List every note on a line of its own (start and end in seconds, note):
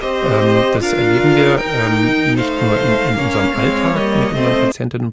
0.00 0.80 C4
0.00 0.79 G4
0.00 0.80 C5
0.00 0.79 D#5
0.79 1.59 D4
0.79 1.58 F4
0.79 2.35 A#4
0.79 1.56 F5
1.56 2.37 D#4
1.56 3.18 D#4
1.56 2.35 G5
2.35 3.12 A3
2.35 3.14 C5
2.35 3.95 F5
3.12 3.52 A#3
3.12 3.54 C#4
3.12 4.34 C#5
3.53 3.91 G#3
3.53 3.93 C4
3.91 4.31 G3
3.91 4.33 A#3
3.91 4.72 D#5
4.31 4.71 A3
4.31 4.72 C4
4.31 4.72 C5